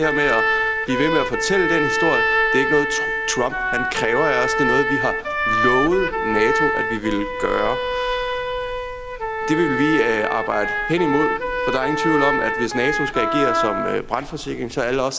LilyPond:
\new Staff \with { instrumentName = "oboe" } { \time 4/4 \tempo 4 = 137 a'2 b'4 a'4~ | a'1 | fis'4 a'2. | d''4. b'8 a'2 |
b'1~ | b'4 a'2. | gis'4 a'4 b'4 a'4~ | a'4 gis'4 e'2 | }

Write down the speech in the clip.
her med at blive ved med at fortælle den historie. Det er ikke noget, Trump han kræver af os. Det er noget, vi har lovet NATO, at vi vil gøre. Det vil vi øh, arbejde hen imod, for der er ingen tvivl om, at hvis NATO skal agere som øh, brandforsikring, så alle os,